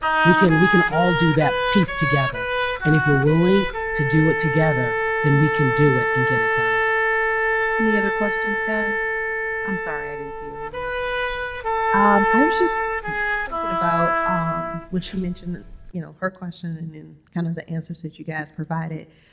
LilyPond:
\new Staff \with { instrumentName = "oboe" } { \time 4/4 \tempo 4 = 129 dis'4 gis'4 ais'4 b'4 | cis''4 b'4 fis'4 b'4 | a'1~ | a'1~ |
a'1~ | a'2. b'4~ | b'4 a'2. | gis'4 e'2. | }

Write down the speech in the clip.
We can, we can all do that piece together. And if we're willing to do it together, then we can do it and get it done. Any other questions, guys? I'm sorry, I didn't see your hand. I apologize. Um, I was just thinking about um, when she mentioned, you know, her question and then kind of the answers that you guys provided.